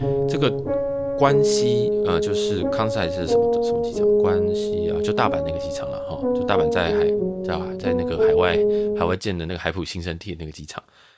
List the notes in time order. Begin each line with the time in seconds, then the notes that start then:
0.00 C#3
0.66 C#4
1.27 G#3
2.61 C#4
3.28 A#3
3.94 G#3
5.24 C#4
6.22 B3
6.52 A#3
6.87 G#3
7.19 F#3
7.83 B3
8.17 A3
8.48 G#3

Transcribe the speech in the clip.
这个。关西呃，就是康赛是什么的什么机场？关西啊，就大阪那个机场了哈，就大阪在海在在那个海外海外建的那个海浦新生地那个机场，